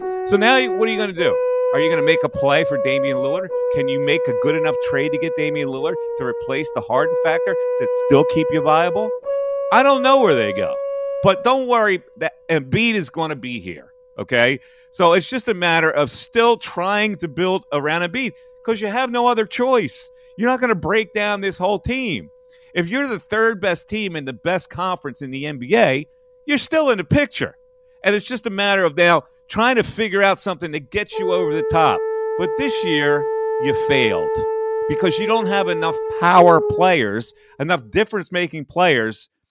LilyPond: \new Staff \with { instrumentName = "horn" } { \time 4/4 \tempo 4 = 52 fis'4 b'4 cis''4 b'4~ | b'4 ais'4 b'2 | cis''2 b'2~ | b'1~ |
b'1~ | b'1~ | b'2. a'4~ | a'2.~ a'8 gis'8 | }